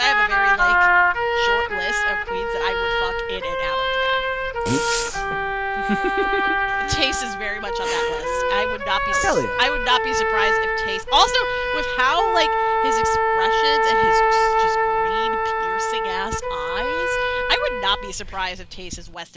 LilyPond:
\new Staff \with { instrumentName = "oboe" } { \time 4/4 \tempo 4 = 106 gis'8 g'8 f'4 ais'4 gis'4 | ais'2 c''2 | ais'4 g'2.~ | g'4. ais'4 b'4 cis''8~ |
cis''8 b'4 a'2 b'8~ | b'4. a'2~ a'8~ | a'1~ | a'4 b'2. | }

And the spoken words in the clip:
I have a very like short list of queens that I would fuck in and out of drag. Tayce is very much on that list. I would not be. Hell yeah. I would not be surprised if Tayce. Also, with how like his expressions and his just green piercing ass eyes, I would not be surprised if Tayce is West